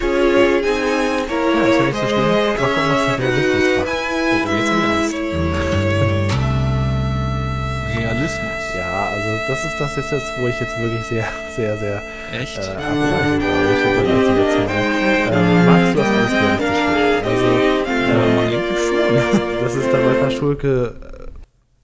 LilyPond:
<<
  \new Staff \with { instrumentName = "violin" } { \time 4/4 \tempo 4 = 94 cis''4 gis''4 cis''4 dis''4 | e''4 fis''4 gis''4 e''4 | cis''2 e''2~ | e''1~ |
e''1 | fis''4 g''4 dis''4 g''4 | f''4 g''4 f''4 dis''4 | f''8 dis''8 d''2 c''4 | }
  \new Staff \with { instrumentName = "violin" } { \time 4/4 gis'2 ais'8 cis''8 c''4 | cis''4 b'2. | a'1~ | a'1~ |
a'1~ | a'4 g'2 c''4 | gis'4 dis''4 ais'8 gis'8 g'4 | f'1 | }
  \new Staff \with { instrumentName = "viola" } { \time 4/4 f'4 dis'4 e'4 gis'4~ | gis'4 fis'4 e'2~ | e'2 cis'2~ | cis'1~ |
cis'1 | d'2 c'8 d'8 dis'4 | d'8 c'8 ais8 c'8 d'4 dis'4 | c'4 ais2 c'4 | }
  \new Staff \with { instrumentName = "cello" } { \time 4/4 cis'4 c'4 ais4 gis4 | cis'4 dis'4 e'4 gis4 | a1~ | a1~ |
a1 | d4 b4 c'8 ais8 gis8 g16 gis16 | f4 g8 gis8 ais4 c'4 | a4 ais2 a4 | }
>>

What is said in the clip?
Ja. Na, ist ja nicht so schlimm. Mal gucken, was der Realismus macht. Oh, oh, jetzt habe ich Angst. Realismus. Ja, also das ist das jetzt, wo ich jetzt wirklich sehr, sehr, sehr äh, abweiche, oh. glaube ich, im Vergleich oh. zum letzten Mal. Ähm, magst du das alles realistisch finden? Also ja, ähm, eigentlich schon. das ist da bei Paschulke äh,